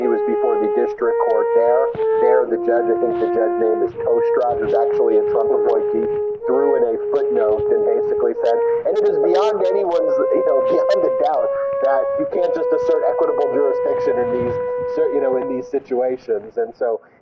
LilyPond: \new Staff \with { instrumentName = "horn" } { \time 4/4 \tempo 4 = 122 gis'2 ais'2 | a'4 f'2. | ais'4 gis'2.~ | gis'4 ais'4 gis'2~ |
gis'4 ais'4 gis'4. ais'8 | c''2. cis''4~ | cis''4 b'2.~ | b'1 | }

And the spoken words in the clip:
he was before the district court there. There, the judge, I think the judge name is Tostrud, who's actually a Trump appointee threw in a footnote and basically said, and it is beyond anyone's, you know, beyond a doubt that you can't just assert equitable jurisdiction in these, you know, in these situations. And so,